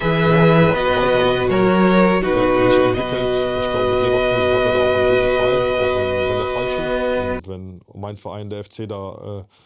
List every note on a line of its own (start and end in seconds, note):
0.00 0.73 E3
0.00 0.74 G#4
0.00 1.49 B4
0.00 0.74 E5
0.73 1.47 B3
0.73 2.21 F#4
0.73 1.48 D#5
1.49 2.23 F#3
1.49 2.22 A#4
1.49 2.23 C#5
2.21 6.67 B2
2.21 2.95 D#4
2.21 2.96 F#4
2.21 2.94 B4
2.94 7.40 F#4
2.94 7.40 B4
2.94 7.38 D#5
6.67 7.40 B3